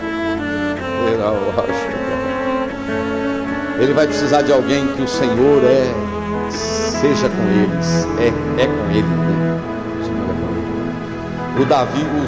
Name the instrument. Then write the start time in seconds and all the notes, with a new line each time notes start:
cello
0.00 E4
0.38 D4
0.80 C4
1.14 A#3
1.92 C4
2.71 C#4
3.49 D4
4.60 C#4
4.98 B3
5.39 A3
5.76 G#3
6.56 A3
6.92 G#3
7.32 F#3
7.68 E3
8.06 D3
8.85 E3
9.62 A2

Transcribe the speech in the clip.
Ele vai precisar de alguém que o Senhor é, seja com eles, é, é com ele, né? O Senhor é com ele. O Davi, o